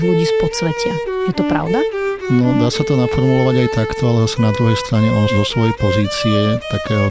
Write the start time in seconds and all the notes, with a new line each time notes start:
0.00 A4
0.51 A#4
1.06 F#4
1.34 D4
1.66 A4
1.92 G4
2.20 F#4
2.43 D4
2.70 A4
4.35 B4
4.94 C5
5.49 A#4
5.77 C5
6.04 D5
6.61 D#5
6.86 C#5